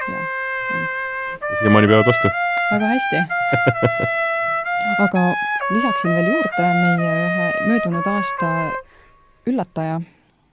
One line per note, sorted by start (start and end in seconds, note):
0.00 1.40 C5
1.41 1.87 D5
1.87 2.32 E5
2.32 2.79 F5
2.79 3.26 G5
3.29 3.74 F5
3.74 4.64 E5
4.64 5.11 F5
5.14 5.60 G#5
5.60 6.04 C#5
6.04 6.51 D#5
6.51 6.97 F5
6.97 7.90 D#5
7.91 8.37 C#5
8.37 8.84 C5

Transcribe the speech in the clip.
jah, on. ja siiamaani peavad vastu? väga hästi aga lisaksin veel juurde meie ühe möödunud aasta üllataja,